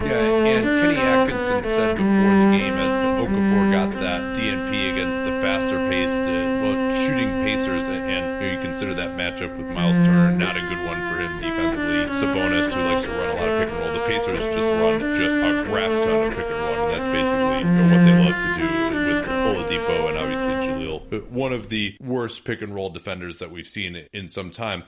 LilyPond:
\new Staff \with { instrumentName = "cello" } { \time 4/4 \tempo 4 = 92 a4 d'8 c'8 b8 a8 g4 | c'4 g4 c'2~ | c'1~ | c'2. f4 |
f'4. e'8 d'8 cis'8 d'8 c'8 | ais8 a8 ais4 a4 d'4 | a4 ais4 c'4 f4 | f'8 e'8 d'8 c'8 ais4 c'4 | }